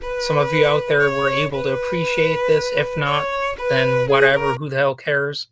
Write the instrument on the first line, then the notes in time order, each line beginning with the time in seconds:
violin
0.02 B4
0.99 C#5
1.53 B4
3.05 C#5
3.58 B4
4.08 G#4
4.35 A#4